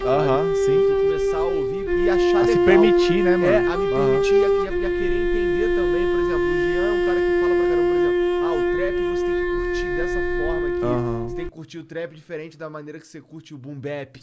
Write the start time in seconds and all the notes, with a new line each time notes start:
0.00 G4
1.86 F4
3.73 G4
4.69 F4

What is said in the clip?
Aham, sim. Eu fui começar a ouvir e achar A legal. se permitir, né, mano? É, a me permitir e a, e a- a querer entender também. Por exemplo, o Jean é um cara que fala pra caramba, por exemplo, ah, o trap você tem que curtir dessa forma aqui. Você tem que curtir o trap diferente da maneira que você curte o boom bap.